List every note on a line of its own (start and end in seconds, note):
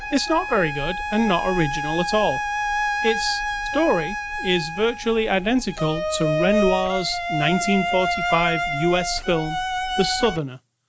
0.00 5.77 G#5
5.77 6.89 D#5
6.89 9.19 F5
9.22 10.37 F#5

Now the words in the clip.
It's not very good and not original at all. Its story is virtually identical to Renoir's 1945 US film, The Southerner.